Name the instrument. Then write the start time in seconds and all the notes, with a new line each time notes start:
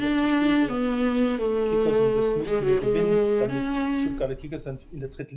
viola
0.00 D4
0.68 B3
1.38 A3
2.46 G#3
2.62 F#3
2.81 G#3
3.49 C#4